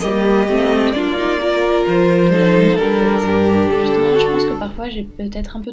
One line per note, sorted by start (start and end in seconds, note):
0.00 0.48 G3
0.00 0.47 A#3
0.00 0.94 G4
0.00 0.91 D#5
0.48 0.93 A3
0.48 0.95 C4
0.91 1.85 A#3
0.91 1.16 D4
0.91 1.40 F4
0.91 1.84 D5
1.16 1.39 D#4
1.40 2.32 F4
1.40 2.32 A#4
1.87 2.78 F3
1.87 2.77 C5
2.32 2.78 D#4
2.32 3.24 A4
2.77 3.22 G3
2.77 4.64 D4
2.77 3.69 A#4
3.22 3.68 G2
3.22 4.13 G4
3.70 4.62 D3
3.70 4.62 A4
4.13 4.59 F#4